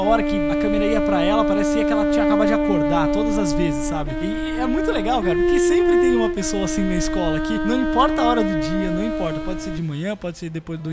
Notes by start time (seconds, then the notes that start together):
0.00 D4
4.06 D#4
5.21 F4
6.35 D#4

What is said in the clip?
hora que a câmera ia pra ela, parecia que ela tinha acabado de acordar todas as vezes, sabe? E é muito legal, cara, porque sempre tem uma pessoa assim na escola que não importa a hora do dia, não importa, pode ser de manhã, pode ser depois do